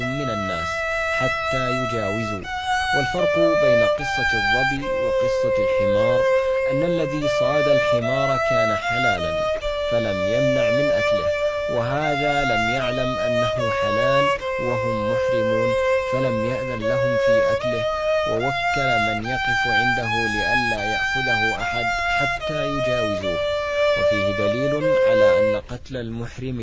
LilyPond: \new Staff \with { instrumentName = "violin" } { \time 4/4 \tempo 4 = 75 e''2. fis''4 | d''4 g''4 c''2~ | c''4 d''4 e''4 f''8 dis''8 | d''2. f''4 |
dis''4 cis''4 c''2~ | c''4 cis''4 dis''4 f''4 | g''4 gis''4 g''4 f''4 | dis''4 d''2 c''4 | }